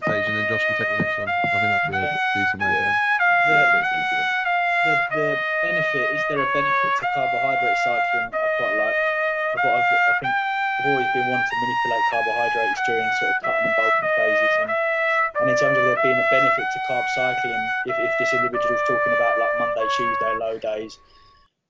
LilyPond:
\new Staff \with { instrumentName = "trumpet" } { \time 4/4 \tempo 4 = 94 dis''2 f''4 fis''4 | gis''4 f''4 fis''4 f''4 | dis''2 cis''4 f''4~ | f''4 dis''2 f''4 |
g''2 ais''4 gis''4 | fis''4 e''4 dis''4 e''4 | d''4 e''4 fis''2 | e''4 d''2 cis''4 | }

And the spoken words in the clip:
page and then Josh can take the next one. I think that'd be a decent way. Yeah. The, the the benefit is there a benefit to carbohydrate cycling? That I quite like. I've got. I've, I think I've always been one to manipulate carbohydrates during sort of cutting and bulking phases and and in terms of there being a benefit to carb cycling, if, if this individual is talking about like Monday, Tuesday, low days,